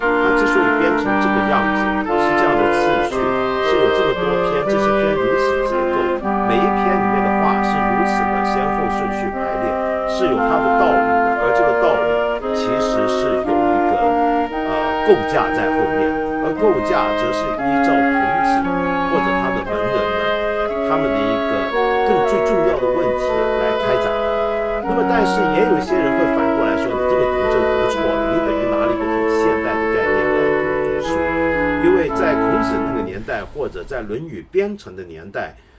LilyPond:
<<
  \new Staff \with { instrumentName = "flute" } { \time 4/4 \tempo 4 = 58 ais'2 f''4 dis''4 | d''4 c''4 d''2~ | d''4 dis''4 f''4 d''4 | dis''4 f''4 g''2 |
dis''4 f''8 g''8 gis''4 dis''4 | e''4 fis''8 e''8 dis''4 e''4 | fis''4 e''4 dis''4 e''8 d''8 | cis''4 b'2 a'4 | }
  \new Staff \with { instrumentName = "oboe" } { \time 4/4 f'4 g'4 a'8 b'8 c''4~ | c''8 b'8 c''8 c'8 g'2~ | g'2 f'2 | dis'4 ais'2. |
c''4 gis'4 cis''4 c''4 | cis''2 b'2 | ais'4 gis'8 ais'8 b'2 | a'2 gis'4 e'4 | }
  \new Staff \with { instrumentName = "clarinet" } { \time 4/4 d'4. dis'8 f'4 g'4 | gis'8 g'4 f'8 b2~ | b4 c'2 ais8 ais'8 | gis'8 fis'8 f'8 d'8 dis'2~ |
dis'4 cis'2 gis'4~ | gis'4 fis'2 gis'4 | cis'8 dis'8 e'4 fis'4 e'4~ | e'4 fis'4 e'8 d'8 cis'4 | }
  \new Staff \with { instrumentName = "bassoon" } { \time 4/4 ais8 a8 g4 d4 c8 dis8 | f8 g8 gis4 g2~ | g4 c'4 a4 ais4 | c'4 d'8 ais8 dis'4 dis4 |
gis4 cis'4 f8 fis8 gis4 | cis'4 ais4 b8 a8 gis4 | fis4 cis'4 b8 a8 gis4 | a4 d4 e4 a,4 | }
>>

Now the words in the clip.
它之所以编成这个样子，是这样的次序，是有这么多篇，这些篇如此结构，每一篇里面的话是如此的先后顺序排列，是有它的道理的，而这个道理。其实是有一个呃构架在后面，而构架则是依照孔子或者他的门人们他们的一个更最重要的问题来开展的。那么，但是也有一些人会反过来说，你这么读就读错了，你等于拿了一个很现代的概念来读古书，因为在孔子那个年代或者在《论语》编成的年代，